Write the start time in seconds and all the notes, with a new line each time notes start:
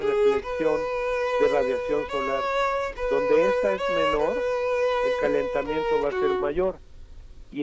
0.00 G#4
0.42 B4
2.08 C#5
2.96 B4
3.78 C#5
4.19 B4
5.64 A#4
6.11 F#4